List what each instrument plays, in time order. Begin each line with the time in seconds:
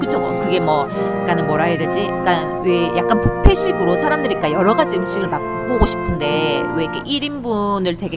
0.00 bassoon F3, saxophone C4 G#4, trumpet F5
0.86 bassoon G3, saxophone A#3, trumpet D#5
0.92 saxophone G4
1.75 bassoon G#3, saxophone C4 F4
2.67 bassoon A#3, saxophone A#3, trumpet D5
3.52 bassoon D#3, saxophone G4, trumpet D#5
4.41 bassoon F3, saxophone F4, trumpet C5
4.85 saxophone A3, trumpet A#4
5.06 saxophone G3
5.31 saxophone A3, trumpet C5
6.18 bassoon A#2, saxophone D4, trumpet A#4